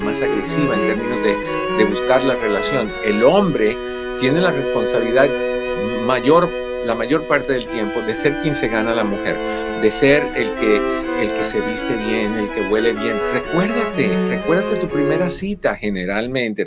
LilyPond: <<
  \new Staff \with { instrumentName = "violin" } { \time 4/4 \tempo 4 = 125 gis'4 cis''4 b'4 cis''4 | dis''4 e''4 fis''4 dis''4~ | dis''1~ | dis''1 |
g''2. fis''4~ | fis''2 e''4 fis''4~ | fis''2 gis''8 fis''8 e''4 | fis''8 e''8 dis''2 cis''4 | }
  \new Staff \with { instrumentName = "violin" } { \time 4/4 e'8 fis'8 gis'4. b'4 ais'8 | b'2 cis''4 b'4~ | b'1~ | b'1~ |
b'2 c''2~ | c''4 b'8 a'8 g'4 c''4 | b'2. cis''4~ | cis''2 c''4 gis'4 | }
  \new Staff \with { instrumentName = "viola" } { \time 4/4 cis'4. e'8 dis'4 fis'4~ | fis'4 gis'4 fis'2~ | fis'1~ | fis'1 |
e'1~ | e'4 dis'4 e'2 | dis'8 e'8 fis'8 dis'8 e'8 fis'8 gis'4 | fis'8 gis'8 a'4 gis'8 fis'8 f'4 | }
  \new Staff \with { instrumentName = "cello" } { \time 4/4 cis8 dis8 e8 fis8 gis4 dis8 fis8 | b4 ais8 gis8 ais4 b4~ | b1~ | b1 |
e'4 d'4 c'8 b8 a4~ | a4 b8 c'4. b8 a8 | b8 cis'8 dis'8 b8 e'8 dis'8 cis'8 b8 | a8 gis8 fis4 gis4 cis4 | }
>>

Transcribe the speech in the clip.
más agresiva en términos de, de buscar la relación. El hombre tiene la responsabilidad mayor la mayor parte del tiempo de ser quien se gana la mujer, de ser el que, el que se viste bien, el que huele bien. Recuérdate, recuérdate tu primera cita generalmente,